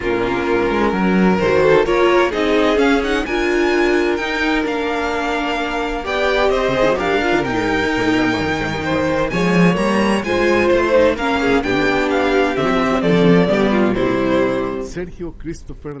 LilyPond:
<<
  \new Staff \with { instrumentName = "violin" } { \time 4/4 \tempo 4 = 129 ais'2. c''4 | cis''4 dis''4 f''8 fis''8 gis''4~ | gis''4 g''4 f''2~ | f''4 g''4 dis''4 f''4 |
g''1 | gis''4 ais''4 gis''4 c''4 | f''4 g''4 f''4 e''4 | d''2 c''2 | }
  \new Staff \with { instrumentName = "violin" } { \time 4/4 f'2 ais'4. a'8 | ais'4 gis'2 ais'4~ | ais'1~ | ais'4 d''4 c''4 ais'4~ |
ais'2. c''4 | cis''2 c''2 | ais'8 gis'8 g'2. | a'4 g'8 f'8 e'2 | }
  \new Staff \with { instrumentName = "viola" } { \time 4/4 cis'2. fis'4 | f'4 dis'4 cis'8 dis'8 f'4~ | f'4 dis'4 d'2~ | d'4 g'4. gis'8 g'8 f'8 |
dis'1 | gis4 ais4 f'4. dis'8 | cis'4 d'2 c'4~ | c'4 b4 g2 | }
  \new Staff \with { instrumentName = "cello" } { \time 4/4 ais4. gis8 fis4 dis4 | ais4 c'4 cis'4 d'4~ | d'4 dis'4 ais2~ | ais4 b4 c'4 d'4 |
dis'2 dis2 | f4 g4 gis4 a4 | ais4 b2 c'4 | f4 g4 c2 | }
>>